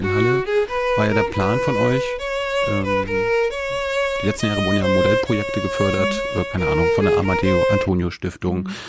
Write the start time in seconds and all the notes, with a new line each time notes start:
0.02 F#4
0.45 G#4
0.68 B4
1.08 A#4
1.32 B4
2.18 C#5
2.83 B4
3.06 A#4
3.50 C#5
4.39 D#5
4.81 C5
5.26 C#5
6.58 A#4
7.00 G#4
7.23 A#4
7.42 C5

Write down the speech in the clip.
in Halle, war ja der Plan von euch, ähm, die letzten Jahre wurden ja Modellprojekte gefördert, mhm. äh, keine Ahnung, von der Amadeo Antonio Stiftung, mhm.